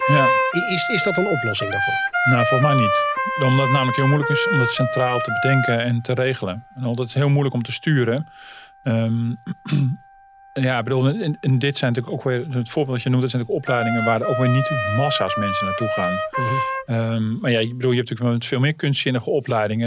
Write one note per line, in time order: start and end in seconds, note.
0.00 0.51 C5
0.51 1.56 F5
1.58 1.70 D#5
1.70 2.10 G5
2.12 2.37 F5
2.37 2.62 D#5
2.62 3.14 D5
3.15 4.20 C5
4.21 4.73 A#4
4.75 5.27 D#5
5.27 5.78 F5
5.78 13.66 G5
13.66 14.18 F5
14.22 15.27 D#5
15.27 15.78 D5
15.78 16.31 D#5
16.33 16.86 C5